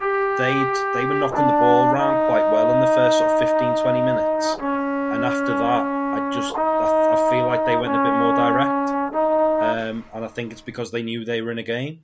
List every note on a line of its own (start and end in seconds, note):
0.00 1.30 G4
1.35 1.97 D4
1.97 4.58 D#4
4.58 6.54 C#4
6.56 7.84 D#4
7.84 9.12 C#4
9.12 9.77 D#4